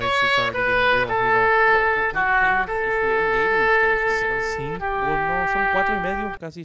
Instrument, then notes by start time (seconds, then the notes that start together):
oboe
0.00 C#5
0.53 B4
1.08 A4
2.14 F#4
2.67 A4
4.79 G4